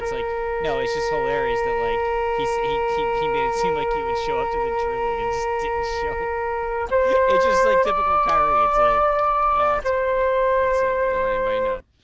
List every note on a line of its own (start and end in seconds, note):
0.00 6.89 A#4
6.90 7.84 C5
7.84 9.81 D5
9.84 11.80 C5